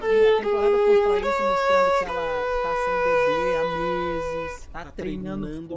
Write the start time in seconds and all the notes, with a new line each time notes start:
0.00 A4
0.43 G#4
1.22 C#5
2.07 B4